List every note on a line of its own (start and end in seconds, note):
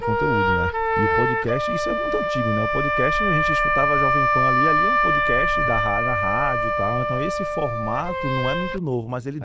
0.00 0.72 A#4
0.72 1.45 A4
1.47 8.04 D5
8.04 8.77 C5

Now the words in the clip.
conteúdo, né? E É. o podcast, isso é muito antigo, né? O podcast, a gente escutava a Jovem Pan ali, ali é um podcast da, ra- na rádio e tal. Então, esse formato não é muito novo, mas ele É.